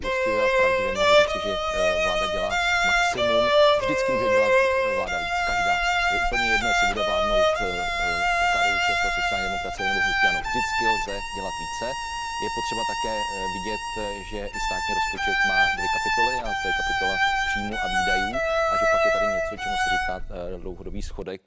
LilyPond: \new Staff \with { instrumentName = "violin" } { \time 4/4 \tempo 4 = 95 c''4. d''8 dis''2 | f''4 d''4 c''2 | f''2 g''8 f''8 dis''4 | f''2.~ f''8 g''8~ |
g''8 a''4 ais''2~ ais''8~ | ais''2. a''4 | g''4 a''4 g''2 | fis''4 e''2 fis''4 | }